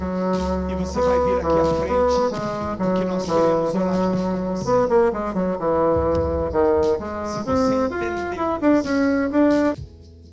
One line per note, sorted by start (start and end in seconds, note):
0.00 0.92 F#3
0.93 1.40 B3
1.42 1.87 E3
1.87 2.30 B3
2.30 2.76 G#3
2.78 3.25 F#3
3.27 3.73 E3
3.73 4.64 F#3
4.64 4.87 B3
4.88 5.12 A#3
5.12 5.34 G#3
5.34 5.57 F#3
5.58 6.51 E3
6.52 6.98 D#3
6.99 7.45 G#3
7.45 7.89 C4
7.89 8.36 F4
8.36 8.59 E4
8.60 8.83 D4
8.83 9.30 C#4
9.30 9.75 D4